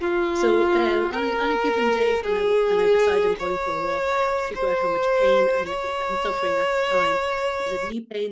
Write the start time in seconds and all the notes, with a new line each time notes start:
0.00 F4
1.12 A#4
2.23 G#4
3.39 C#5
4.55 C5
5.66 C#5